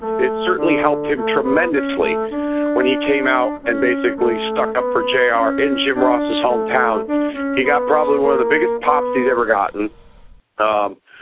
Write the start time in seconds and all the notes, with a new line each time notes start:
0.00 A3
0.55 D3
1.16 A3
1.42 B3
1.71 C#4
1.99 A3
2.30 D4
3.63 C#4
4.17 A3
4.74 B3
5.33 C#4
5.94 D4
6.47 A3
7.07 D4
7.33 C#4
7.63 B3
8.22 A#3
8.82 B3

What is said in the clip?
it certainly helped him tremendously when he came out and basically stuck up for J.R. in Jim Ross's hometown. He got probably one of the biggest pops he's ever gotten. Um,